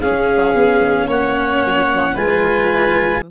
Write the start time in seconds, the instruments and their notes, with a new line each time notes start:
0.00 tuba C#4, cello C#4, violin G#4, clarinet F5
0.53 tuba B3
1.07 tuba A#3, violin C#5, clarinet F#5
2.14 tuba G#3, cello F4, violin B4, clarinet G#5